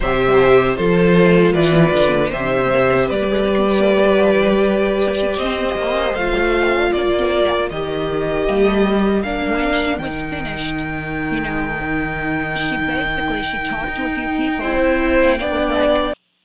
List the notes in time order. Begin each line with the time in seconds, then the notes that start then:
0.00 C3 G4 C5 E5
0.75 F3 F4 A4 C5
1.53 E3 B4 D5
1.92 D3
2.30 C3 G4 C5 E5
3.06 G3 B4 D5
5.37 C4 C5 D#5
5.75 A#3
6.13 A3 F4 F5
6.92 A#3 A#4 D5
7.69 D#3 G4 D#5
8.48 G3
9.23 A#3 D4 F5
9.98 D#3 D#4 G5
13.87 D#4
14.60 C4 E4 C5
15.39 B3 D4 D5